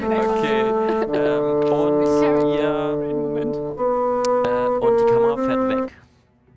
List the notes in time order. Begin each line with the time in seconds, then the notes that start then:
0.00 A3
1.06 D3
3.76 B3
4.80 A#3
5.34 C4